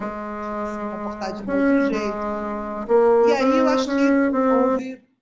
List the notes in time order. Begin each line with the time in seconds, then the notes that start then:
0.00 G#3
1.46 C#4
1.91 G#3
2.87 A#3
3.39 C4
3.85 C#4
4.32 C4